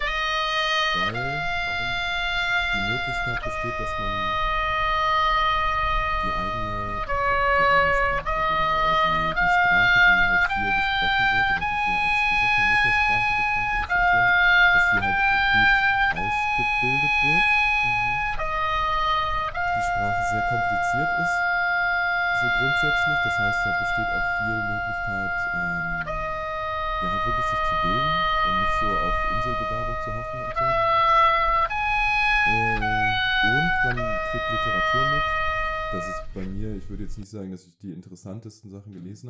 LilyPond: \new Staff \with { instrumentName = "oboe" } { \time 4/4 \tempo 4 = 53 dis''4 f''2 dis''4~ | dis''2~ dis''16 cis''4 dis''8.~ | dis''16 f''4 g''4 gis''4.~ gis''16~ | gis''16 f''4 g''4 gis''4.~ gis''16~ |
gis''16 dis''4 f''2~ f''8.~ | f''2. dis''4~ | dis''2. e''4 | gis''4 fis''4 dis''2 | }